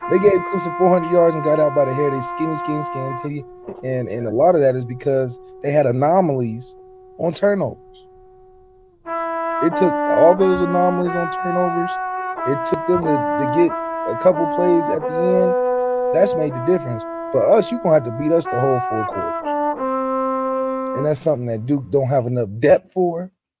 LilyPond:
\new Staff \with { instrumentName = "trombone" } { \time 4/4 \tempo 4 = 91 f'1~ | f'4 fis'2.~ | fis'1~ | fis'4.~ fis'16 e'4 d'4 cis'16~ |
cis'8. fis'2 e'4 d'16~ | d'8. e'4 d'4 b4~ b16~ | b4 e'2. | fis'4 e'8 d'8 c'2 | }